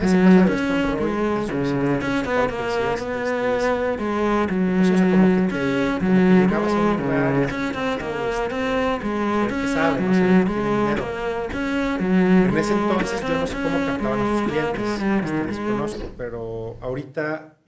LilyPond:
\new Staff \with { instrumentName = "cello" } { \time 4/4 \tempo 4 = 120 fis4 cis'4 gis4 cis4 | cis'8 b8 ais4 b2 | gis4 fis2 cis'4 | fis4 gis4 cis4 cis'8 c'8 |
ais4 c'4 gis4 cis'4 | fis4 gis4 ais4 cis'4 | fis4 gis4 ais8 c'8 cis'4 | gis4 ais8 gis8 g8 dis8 gis4 | }